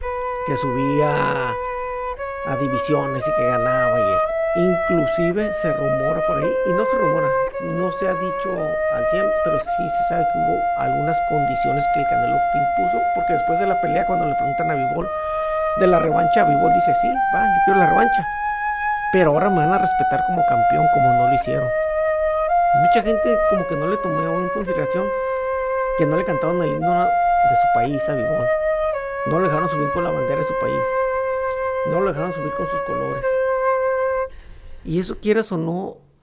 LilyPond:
\new Staff \with { instrumentName = "flute" } { \time 4/4 \tempo 4 = 56 b'2 cis''4 dis''4 | e''4 dis''4 c''4 cis''4 | dis''4 f''2.~ | f''2 dis''4 f''4 |
g''4 gis''4 fis''4 f''4 | dis''4 f''8 dis''8 cis''4 c''4~ | c''4 f''4 dis''4 cis''4 | c''2 cis''4 c''4 | }